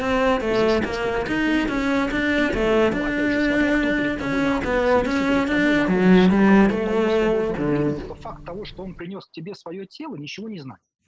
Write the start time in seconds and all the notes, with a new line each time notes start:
0.00 C4
0.40 A3
0.84 A#3
1.26 D#4
1.68 C#4
2.11 D4
2.54 A3
2.92 D4
4.19 C#4
4.64 B3
5.05 C#4
5.47 D4
5.88 F#3
6.30 G3
6.70 A3
7.57 D3